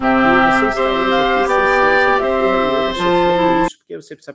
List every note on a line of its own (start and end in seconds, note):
0.00 0.73 C3
0.00 0.72 C4
0.00 0.75 G4
0.00 1.10 E5
0.73 1.46 C4
0.73 2.95 G4
0.73 1.48 C5
1.10 1.47 F5
1.46 2.20 B3
1.46 2.22 D5
1.46 2.18 G5
2.18 2.94 C4
2.18 3.68 C5
2.18 2.92 E5
2.95 3.68 F3
2.95 3.32 F4
2.95 3.68 A5
3.33 3.68 E4